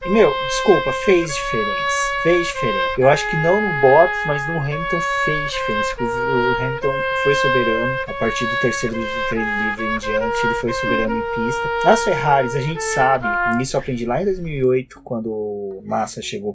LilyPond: \new Staff \with { instrumentName = "oboe" } { \time 4/4 \tempo 4 = 141 c''2. cis''4~ | cis''2 c''4 gis'4~ | gis'2. cis''4~ | cis''4 c''4 ais'2 |
c''2. cis''4~ | cis''4 c''4 gis'4 cis''8 c''8 | ais'4 c''4 ais'2~ | ais'2 a'4 f'4 | }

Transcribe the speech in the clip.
E, meu, desculpa, fez diferença. Fez diferença. Eu acho que não no Bottas, mas no Hamilton fez diferença. O Hamilton foi soberano. A partir do terceiro treino livre em diante, ele foi soberano em pista. As Ferraris, a gente sabe, isso eu aprendi lá em 2008, quando o Massa chegou